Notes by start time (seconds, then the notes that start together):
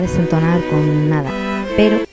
0.00 B2 F#3 D#4 B4
1.24 G3 B3 B4 E5
1.62 A3 A4 C5
1.69 E4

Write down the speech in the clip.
desentonar con nada. Pero